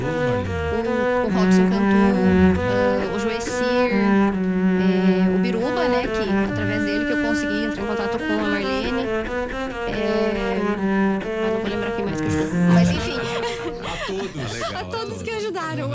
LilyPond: \new Staff \with { instrumentName = "cello" } { \time 4/4 \tempo 4 = 139 b4 ais4 b4 fis4 | g4 fis4 b4 ais4 | b4 g4 fis2~ | fis4 b4 a8 g8 d'4~ |
d'2 ais4 dis'8 d'8 | c'8 ais8 a8 b8 c'8 ais8 a4 | ais8 gis8 g4 a4 ais4 | dis4 f4 ais2 | }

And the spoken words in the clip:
Ô, Marlene. O, o Robson Cantu, uhum. uh, o Joecir, é, o Biruba, né, que através dele que eu consegui entrar em contato com a Marlene. É, ah, não vou lembrar quem mais que ajudou. Mas enfim. a todos. legal, a todos que ajudaram uhum.